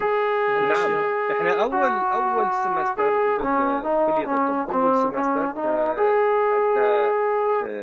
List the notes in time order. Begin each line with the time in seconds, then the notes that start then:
0.00 G#4
1.71 F#4
2.97 G#4
3.42 C#4
3.83 D#4
4.25 C#4
4.71 C4
5.12 C#4
5.55 D#4
5.97 G#4